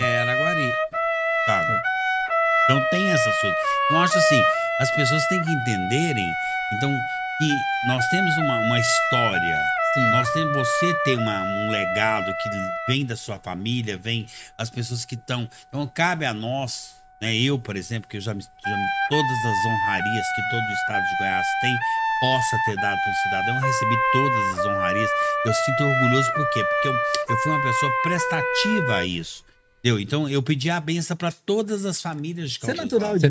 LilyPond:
\new Staff \with { instrumentName = "trumpet" } { \time 4/4 \tempo 4 = 66 dis''4 e''4 fis''8 e''8 dis''4 | cis''8 dis''8 e''4 fis''2~ | fis''16 g''8 fis''8 e''4 fis''8 e''8 d''8.~ | d''16 e''2 fis''4.~ fis''16~ |
fis''1~ | fis''8 g''8 a''4 fis''4 g''4 | a''4 g''4 c''4 d''4 | e''4 d''4 c''4 b'4 | }